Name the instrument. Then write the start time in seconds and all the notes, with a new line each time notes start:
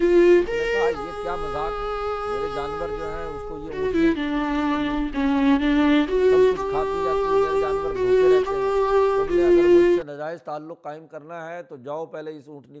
viola
0.00 F4
0.47 A#4
0.94 G#4
3.72 F#4
3.93 E4
4.15 D4
5.14 C#4
5.60 D4
6.08 F#4
6.56 G4
7.95 F#4
8.45 G4
9.29 F4